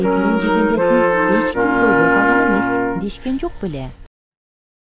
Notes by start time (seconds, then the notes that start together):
0.00 F#3 C#4 A#4
0.37 D#4
0.75 F3 F4 A4 C5
1.11 D#4
1.53 A#2 C#4 F4 A#4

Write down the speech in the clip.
этинен жегендердин эч ким тойбой калган эмес дешкен жок беле.